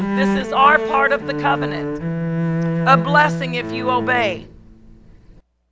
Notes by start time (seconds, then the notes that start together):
0.00 G3
0.42 A3
1.20 D3
2.00 E3
3.57 A2